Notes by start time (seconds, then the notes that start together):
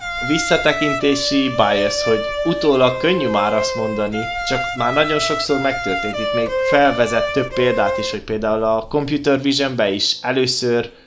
0.00 F5
0.67 E5
1.00 D5
2.73 C5
4.12 F5
4.77 E5
5.48 F5
6.12 D5
6.46 C5
6.82 D5
7.50 C5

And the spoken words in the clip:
visszatekintési bias, hogy utólag könnyű már azt mondani, csak már nagyon sokszor megtörtént. Itt még felvezet több példát is, hogy például a Computer Vision-be is először,